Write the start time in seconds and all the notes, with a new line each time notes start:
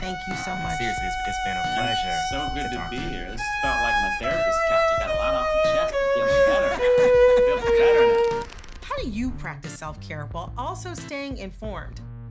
0.00 F#5
3.37 G#5
4.23 E5
5.07 D#5
5.92 C#5
6.78 B4
7.60 A#4